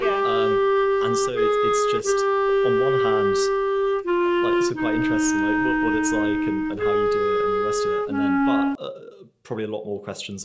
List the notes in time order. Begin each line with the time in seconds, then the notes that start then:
0.00 G4
1.33 G#4
2.04 G4
4.04 F4
4.73 D#4
6.77 G#4
8.08 C#4